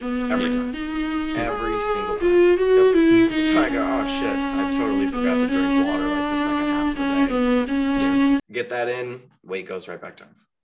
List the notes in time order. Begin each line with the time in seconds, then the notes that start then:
0.01 B3
0.73 D#4
1.46 G#4
2.21 F4
2.57 F#4
2.93 E4
3.29 D#4
3.67 C#4
5.12 B3
5.48 C#4
5.85 D4
6.95 C#4
7.28 B3
7.67 C#4